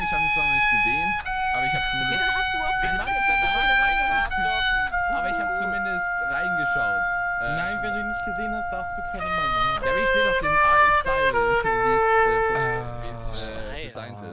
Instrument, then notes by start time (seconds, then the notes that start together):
oboe
0.00 G#5
1.24 F#5
3.06 G5
4.30 F#5
4.90 F5
9.19 D#5
9.81 C5
10.42 D5
11.04 C5
11.33 A#4
11.63 A4